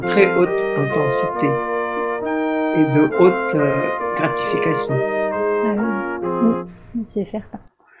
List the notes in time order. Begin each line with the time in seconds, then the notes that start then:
0.00 F3 C4 A4 F5
0.42 G3 G4 A#4 D#5
0.89 A3 F4 C5
1.32 A#3 A#4 D5
2.20 D#4 G5
3.08 A3 C4 C5 F5
3.57 F4 D#5
3.99 A#3 A#4 D5
4.45 G#3
4.87 G3 D#4 D#5
5.31 G#3 G#4 C5
5.76 A#3 C#4 F4 A#4
6.21 F3 C4 G#4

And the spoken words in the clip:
très haute intensité et de haute euh, gratification. Ah oui, Mm, c'est certain.